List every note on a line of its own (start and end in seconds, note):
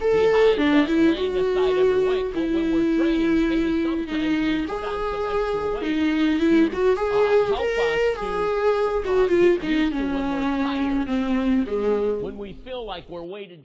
0.00 0.57 A4
0.57 0.86 D4
0.87 1.15 E4
1.15 2.32 F#4
2.34 4.07 E4
4.07 4.65 D#4
4.67 5.81 G#4
5.81 6.39 D#4
6.39 6.68 E4
6.73 6.96 F#4
6.96 7.54 G#4
7.58 8.16 A#4
8.16 9.03 G#4
9.04 9.28 F#4
9.28 9.57 F4
9.62 9.91 D#4
9.91 11.06 C#4
11.06 11.65 C4
11.66 12.24 G#3